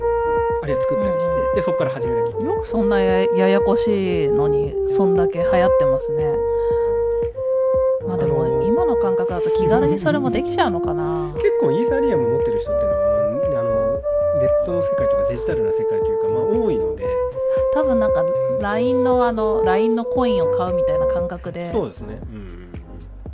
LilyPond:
\new Staff \with { instrumentName = "horn" } { \time 4/4 \tempo 4 = 90 ais'4 c''2 ais'8 a'8 | ais'2 gis'4 g'4 | c''4 ais'2 c''4 | ais'2 a'4 f'4~ |
f'4 ais'2 d''4 | cis''4 d''4 cis''4 a'4~ | a'4. b'8 c''2 | b'4 a'4 b'4 c''4 | }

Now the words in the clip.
あるいは作ったりして、うんうんでそこから始めなきゃいけない。よくそんなやややこしいのにそんだけ流行ってますね。まあでも今の感覚だと気軽にそれもできちゃうのかな。結構イーサリアム持ってる人っていうのは、まあ、あのネットの世界とかデジタルな世界というか、まあ、多いので。多分なんか LINE のあの LINE のコインを買うみたいな感覚で。そうですね、うんうん